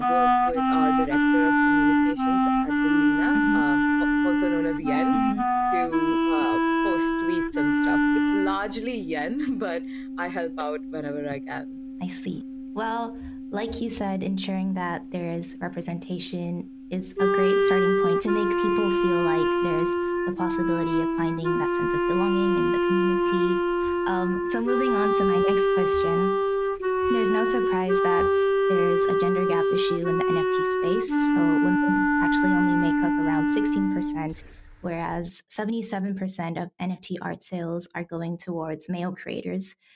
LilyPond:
\new Staff \with { instrumentName = "clarinet" } { \time 4/4 \tempo 4 = 56 b8 c'8 d'4 c'8 d'4.~ | d'8 c'8 b8 e'4. d'4 | c'1~ | c'1 |
g'4 f'2 e'4 | f'2. g'4~ | g'4 fis'4 g'2 | fis'4 d'2. | }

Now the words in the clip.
work with our director of communications at Delina, mm-hmm. um, also known as Yen, mm-hmm. to uh, post tweets and stuff. It's largely Yen, but I help out whenever I can. I see. Well, like you said, ensuring that there is representation is a great starting point to make people feel like there's the possibility of finding that sense of belonging in the community. Um, so, moving on to my next question, there's no surprise that there's a gender gap issue in the NFT space. So, women actually only make up around 16% whereas 77% of NFT art sales are going towards male creators.